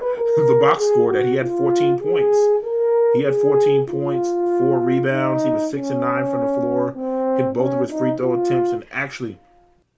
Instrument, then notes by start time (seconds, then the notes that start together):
horn
0.00 B4
0.17 A#4
0.77 G#4
1.08 F#4
1.40 F4
2.00 G#4
2.62 A#4
3.24 G#4
3.87 F4
5.09 D#4
5.71 C#4
6.93 C4
7.57 C#4
7.89 D#4
8.21 F4